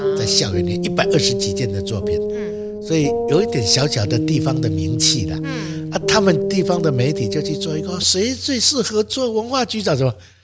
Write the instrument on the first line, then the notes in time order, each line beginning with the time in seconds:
tuba
0.00 G3
0.51 F3
1.01 G3
2.00 G#3
3.03 A#3
4.02 D#3
6.01 G3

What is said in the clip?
在校园里一百二十几件的作品，嗯，所以有一点小小的地方的名气的，嗯，啊，他们地方的媒体就去做一个谁最适合做文化局长什么，